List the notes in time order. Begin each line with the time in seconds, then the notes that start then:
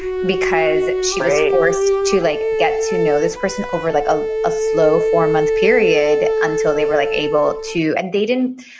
0.00 F#4
1.11 G4
2.22 A4
3.35 B4
3.87 A4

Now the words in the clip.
because she was forced to like get to know this person over like a, a slow four month period until they were like able to and they didn't